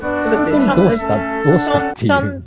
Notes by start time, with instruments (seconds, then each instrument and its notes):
0.00 bassoon B3, clarinet D4, oboe F#4, flute D5
0.24 bassoon A3
0.48 bassoon G3, oboe B4, flute E5
0.98 bassoon A3, clarinet C#4, oboe A4
1.45 bassoon D3, clarinet D4, flute F#5
1.68 clarinet C#4